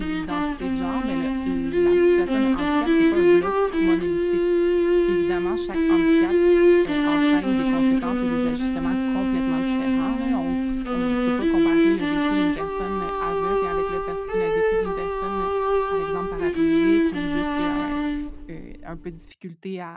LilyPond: \new Staff \with { instrumentName = "viola" } { \time 4/4 \tempo 4 = 105 dis'8 d'8 c'2 f'4 | c'8 d'8 e'8 f'8 g'8 e'8 f'4~ | f'2 e'4 f'4 | d'4 c'4 b4 c'4~ |
c'2. b4 | e'4 d'4 g'2~ | g'4 a'4 g'2~ | g'8. f'16 e'4 d'2 | }